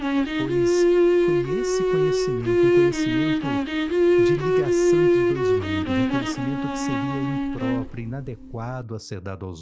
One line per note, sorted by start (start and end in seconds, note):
0.00 0.24 C#4
0.26 0.47 D#4
0.47 1.44 F4
1.44 2.42 F#4
2.45 2.91 F4
2.91 3.40 D#4
3.41 3.65 C#4
3.66 3.89 D#4
3.89 4.38 F4
4.39 4.64 F#4
4.64 5.35 F4
5.35 5.60 F#4
5.62 5.85 D#4
5.85 6.09 C4
6.09 6.21 C#4
6.21 6.33 D#4
6.35 7.57 C#4
7.58 7.82 C4